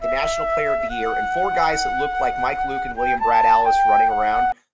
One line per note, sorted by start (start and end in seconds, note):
0.00 0.89 E5
0.89 2.95 F#5
2.95 3.18 G5
3.19 3.65 A5
3.65 4.09 G5
4.09 4.52 F#5